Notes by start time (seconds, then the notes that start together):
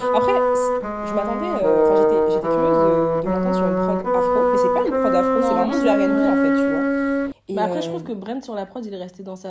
0.00 B3
0.81 G#3
1.61 D#3
2.41 E3
3.24 F#3
4.03 B3
4.90 C4
5.67 C#4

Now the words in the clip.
Après, je m'attendais, euh, enfin j'étais j'étais curieuse de, l'entendre sur une prod afro, mais c'est pas une prod afro, c'est vraiment du R&B en fait, tu vois. mais après, je trouve euh, que Brent sur la prod, il est resté dans sa,